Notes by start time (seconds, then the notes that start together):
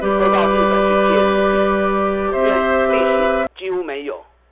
0.00 G3 G4 B4 D5
2.31 C4 C5 E5
2.88 B4